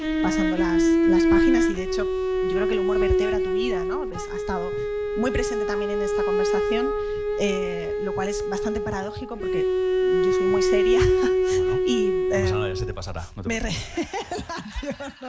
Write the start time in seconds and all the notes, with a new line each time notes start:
0.00 D#4
0.56 E4
1.75 F#4
4.13 G#4
9.40 F#4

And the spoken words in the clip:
pasando las, las, páginas y de hecho yo creo que el humor vertebra tu vida, ¿no? ha estado muy presente también en esta conversación, eh, lo cual es bastante paradójico porque yo soy muy seria. Bueno, y, no pasa nada, ya se te pasará. me